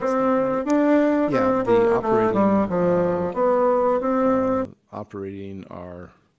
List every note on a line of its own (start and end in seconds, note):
0.00 0.65 C4
0.65 1.31 D4
1.31 1.65 C4
1.65 1.98 A#3
2.02 2.33 A3
2.33 2.66 G3
2.69 3.33 F3
3.33 4.00 B3
4.00 4.65 C4